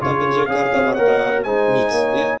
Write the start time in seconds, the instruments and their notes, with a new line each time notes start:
0.00 tuba C#3, trombone F4, horn G#4, trumpet C#5
0.45 tuba C#4, trombone G#4, horn C#5, trumpet F5
0.74 tuba C4
0.94 tuba A#3, trombone A#4, trumpet F#5
1.43 tuba G#3, trombone D#4, horn C5, trumpet G#5
1.90 tuba A#3, horn C#5